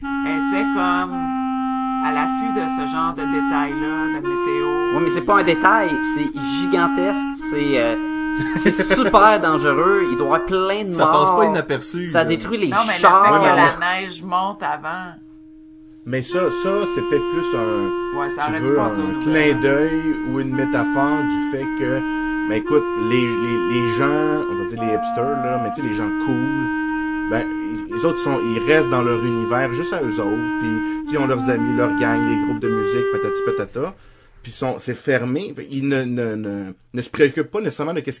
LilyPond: \new Staff \with { instrumentName = "clarinet" } { \time 4/4 \tempo 4 = 57 cis'4 c'2 cis'8 dis'8 | f'4 dis'4 cis'4 dis'4~ | dis'4 f'4 dis'2~ | dis'2.~ dis'8 f'8~ |
f'4. dis'2 d'8~ | d'8 dis'4 f'2 ais8~ | ais8 dis'2 f'4.~ | f'8 dis'4 d'16 c'16 d'4 g'4 | }